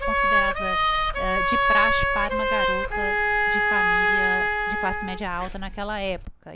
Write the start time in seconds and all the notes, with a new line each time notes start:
0.00 C#5
0.55 D#5
1.14 C#5
2.29 C5
2.90 G#4